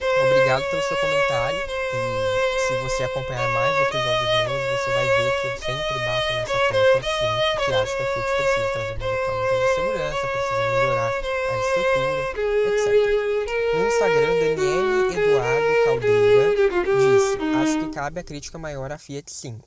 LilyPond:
\new Staff \with { instrumentName = "violin" } { \time 4/4 \tempo 4 = 107 c''4 cis''2 c''4~ | c''2 cis''4 dis''4 | cis''2 dis''4. cis''8 | c''8 dis''4 cis''16 c''16 cis''2 |
c''2 cis''2 | c''2 gis'2 | ais'2 fis'4 gis'8 ais'8~ | ais'8 gis'4 g'16 f'16 g'4 dis'4 | }